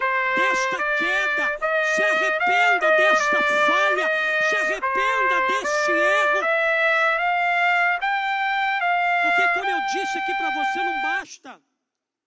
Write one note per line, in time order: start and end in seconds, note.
0.00 0.77 C5
0.77 1.57 D5
1.61 2.39 D#5
2.39 2.79 F5
2.80 3.19 D#5
3.19 3.96 D5
3.96 4.76 D#5
4.81 5.61 C5
5.63 6.41 D5
6.41 7.18 E5
7.18 7.98 F5
8.01 8.80 G5
8.80 9.60 F5
9.62 11.22 G5